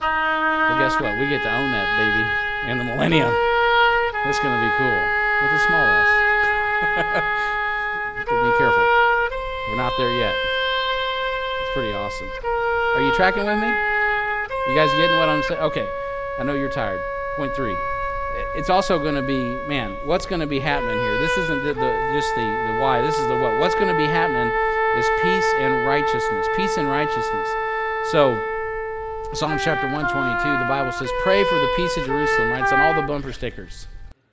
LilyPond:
\new Staff \with { instrumentName = "oboe" } { \time 4/4 \tempo 4 = 58 dis'4 gis'2 ais'4 | gis'1 | ais'4 c''2. | ais'4 gis'4 c''4 cis''4~ |
cis''1 | b'4 a'2.~ | a'1~ | a'8 g'8 f'4 b'4 a'8 g'8 | }